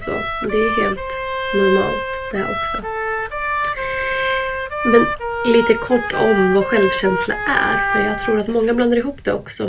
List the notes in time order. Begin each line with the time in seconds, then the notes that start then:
0.00 E5
0.48 D5
0.95 C5
2.34 E5
2.82 A4
3.30 D5
3.76 C5
4.70 D5
5.19 A#4
5.89 G#4
6.12 G4
6.60 C5
7.02 A#4
7.29 G#4
7.51 G4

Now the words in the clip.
så. Det är helt normalt det också. Men lite kort om vad självkänsla är. För jag tror att många blandar ihop det också